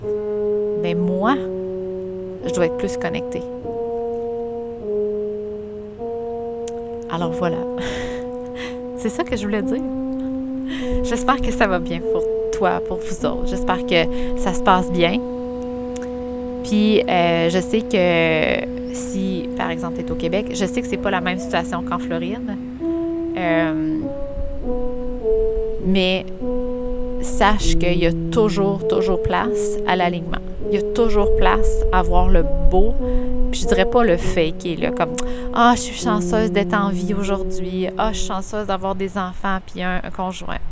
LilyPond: \new Staff \with { instrumentName = "tuba" } { \time 4/4 \tempo 4 = 50 gis4 fis4 b4 ais4 | gis4 ais4 b2 | c'4 b4 a4 b4~ | b1~ |
b2. e'8 dis'8 | cis'8 b8 a8 fis8 b4 e4 | a8 gis8 fis8 gis8 a4 cis'8 b8 | ais8 fis8 b4 f4 fis4 | }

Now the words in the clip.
ben moi, je dois être plus connectée. Alors voilà. C'est ça que je voulais dire. J'espère que ça va bien pour toi, pour vous autres. J'espère que ça se passe bien. Puis euh, je sais que si, par exemple, tu es au Québec, je sais que c'est pas la même situation qu'en Floride. Euh, mais sache qu'il y a toujours, toujours place à l'alignement. Il y a toujours place à voir le beau, puis je dirais pas le fake, là, comme Ah, je suis chanceuse d'être en vie aujourd'hui. Ah, je suis chanceuse d'avoir des enfants puis un, conjoint.